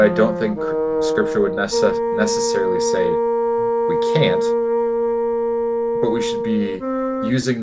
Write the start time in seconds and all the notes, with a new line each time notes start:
0.00 F3
0.54 D#3
1.69 A#3
6.79 C4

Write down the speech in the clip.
I don't think Scripture would necess- necessarily say we can't. But we should be using